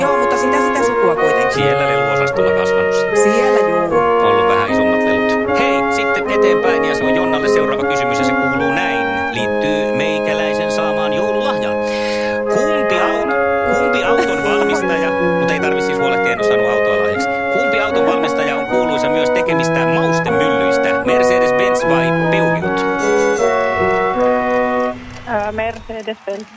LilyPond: <<
  \new Staff \with { instrumentName = "trumpet" } { \time 4/4 \tempo 4 = 77 cis''4. dis''8 f''4 dis''4~ | dis''4 cis''4 dis''4 f''4 | dis''2 f''4 g''4 | gis''1 |
dis''4 f''4 fis''4 gis''4 | fis''8 f''8 dis''4 f''4 fis''4~ | fis''4 gis''4 fis''4 dis''4 | gis''4 fis''4 e''4 dis''4 | }
  \new Staff \with { instrumentName = "horn" } { \time 4/4 gis'4 ais'8 c''8 cis''2 | c''4 ais'4 gis'2~ | gis'2. ais'4 | c''1~ |
c''4 cis''2 b'4 | ais'4 c''4 cis''2 | b'2 cis''4 b'4~ | b'4 ais'8 b'8 cis''8 ais'8 b'4 | }
  \new Staff \with { instrumentName = "trombone" } { \time 4/4 f'4. fis'8 gis'4 ais'4 | gis'4 f'4 dis'4 cis'4 | c'8 cis'8 dis'8 c'8 cis'2 | dis'1 |
gis'2 cis'2~ | cis'4 gis'2 cis'4 | dis'4 e'4 cis'4 fis'4 | e'8 dis'8 cis'4 fis'2 | }
  \new Staff \with { instrumentName = "tuba" } { \time 4/4 cis'8 c'8 ais4 cis4 fis4 | gis4 ais4 c'4 cis'4 | gis8 ais8 c'8 gis8 cis'8 c'8 ais4 | gis1~ |
gis4 cis'8 b8 ais8 gis8 fis8 f8 | fis4 gis4 cis'4 ais4 | b4 e4 ais4 b4 | e4 fis8 gis8 ais8 fis8 b4 | }
>>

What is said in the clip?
Joo, mutta sitä sitä sukua kuitenkin. siellä leluosastolla kasvanut sitten. Siellä juu. Ollut vähän isommat lelut. Hei, sitten eteenpäin ja se on Jonnalle seuraava kysymys ja se kuuluu näin. Liittyy meikäläisen saamaan joululahjaan. Kumpi, auto, kumpi auton valmistaja, mutta ei tarvitse siis huolehtia, en ole saanut autoa lahjaksi. Kumpi auton valmistaja on kuuluisa myös tekemistään maustemyllyistä? Mercedes-Benz vai Peugeot? Mercedes-Benz.